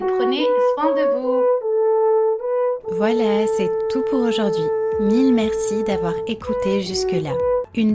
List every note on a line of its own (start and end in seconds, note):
0.00 0.38 F#4
0.38 0.78 B4
0.81 1.21 C#5
1.23 1.61 B4
1.61 2.39 A4
2.39 2.79 B4
2.83 6.43 A4
6.43 6.84 B4
6.85 7.25 F#4
7.27 7.64 B4